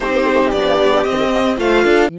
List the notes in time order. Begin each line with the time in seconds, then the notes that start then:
0.00 C4 D#4 G4 C5
0.50 B3 D4 D5
1.03 C4 D#5
1.56 A3 F4 C5 F5
1.84 D4 A4